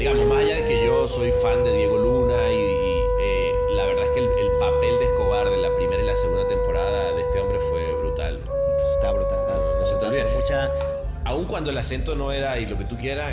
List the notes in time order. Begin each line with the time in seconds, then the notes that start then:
0.00 G#4
0.55 A#4
1.09 B4
8.47 C#5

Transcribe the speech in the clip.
Digamos, más allá de que yo soy fan de Diego Luna y, eh, la verdad es que el, papel de Escobar de la primera y la segunda temporada de este hombre fue brutal. Está brutal. No, se te mucha, Aún cuando el acento no era y lo que tú quieras.